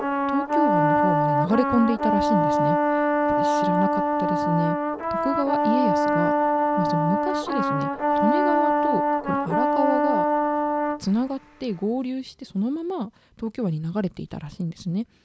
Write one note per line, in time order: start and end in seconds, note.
0.00 0.48 C#4
0.48 1.48 D4
1.49 1.98 C#4
1.98 4.98 D4
4.99 5.46 E4
5.46 7.46 D4
7.48 7.98 C#4
7.98 9.23 D4
9.23 9.48 C#4
9.50 11.00 D4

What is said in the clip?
東京湾の方まで流れ込んでいたらしいんですね。これ知らなかったですね。徳川家康がまあ、その昔ですね利根川とこの荒川がつながって合流してそのまま東京湾に流れていたらしいんですね。